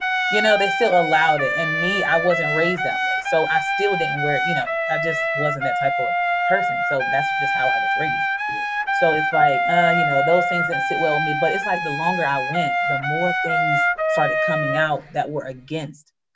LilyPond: \new Staff \with { instrumentName = "trumpet" } { \time 4/4 \tempo 4 = 129 fis''4 g''4 fis''4 d''4~ | d''4 e''4 fis''4 g''4~ | g''4 fis''4 e''2 | f''2. g''4~ |
g''2 gis''4 g''4 | f''2. g''4~ | g''4 gis''2 f''4 | fis''4 f''4 dis''2 | }